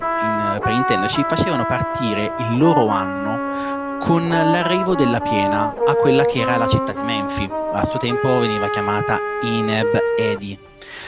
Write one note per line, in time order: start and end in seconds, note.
0.00 0.58 E4
0.62 1.14 F#4
1.14 2.58 E4
2.62 2.86 D4
2.86 4.30 C#4
4.31 4.60 D4
4.60 4.89 E4
4.92 5.18 C#4
5.18 5.76 D4
5.77 6.35 A#3
6.35 6.93 C4
6.93 7.49 C#4
7.49 8.06 D#4
8.08 9.79 G#4
9.79 10.37 A#4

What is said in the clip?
in, per intenderci, facevano partire il loro anno con l'arrivo della piena a quella che era la città di Menfi. A suo tempo veniva chiamata Ineb Edi.